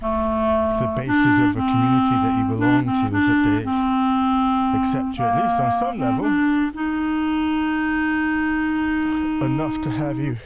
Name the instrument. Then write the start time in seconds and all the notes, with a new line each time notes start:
clarinet
0.01 A3
1.05 D4
1.54 C4
2.57 D4
2.83 C4
3.10 D4
3.63 C4
5.16 A#3
5.96 C4
6.20 D4
6.74 D#4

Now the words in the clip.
The basis of a community that you belong to is that they accept you, at least on some level, enough to have you